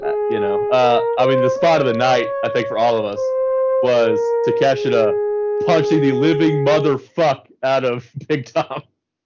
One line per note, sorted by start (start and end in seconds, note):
0.00 0.78 G#4
0.80 1.17 A#4
1.17 1.55 C5
1.55 3.11 C#5
3.14 3.91 C5
3.91 4.69 A#4
4.69 6.98 G#4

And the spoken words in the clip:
uh, You know, uh, I mean, the spot of the night, I think, for all of us, was Takeshita punching the living motherfuck out of Big Tom.